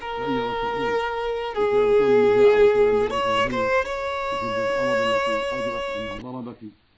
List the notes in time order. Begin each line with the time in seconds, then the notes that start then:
0.00 A#4
1.54 G#4
3.10 C#5
3.51 C5
3.85 C#5